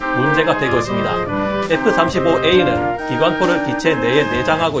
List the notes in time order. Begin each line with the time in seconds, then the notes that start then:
0.00 C4 D#4 G4 C5
0.22 A#3
0.41 G#3 G#4
0.63 F4 D5
0.84 G3 G4 C5 D#5
1.06 F3 G#4
1.25 G3 D4 B4 D5
1.50 G4
1.69 C3 D#4 G4 C5
2.10 C4 G4 C5 D#5
2.51 D4 F4 F5
2.75 A#4
2.97 D#4 G5
3.40 D4
3.82 C4 C5 G#5
4.24 G#3